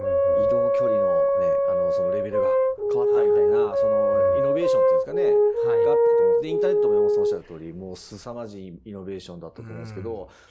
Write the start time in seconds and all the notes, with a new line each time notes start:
0.00 C#5
2.31 C5
2.78 G#4
3.69 C#5
4.60 C5
5.10 G#4
5.53 A#4
6.47 G#4